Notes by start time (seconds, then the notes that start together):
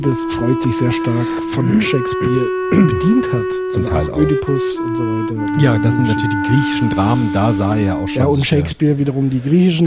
0.00 E4
1.81 F#4
4.14 G4
4.43 F#4
4.73 E4
5.33 D4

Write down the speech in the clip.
dass Freud sich sehr stark von Shakespeare bedient hat. Zum also Teil auch. Ödipus und so weiter. ja, das sind natürlich die griechischen Dramen, da sah er ja auch schon. Ja, und Shakespeare wiederum die griechischen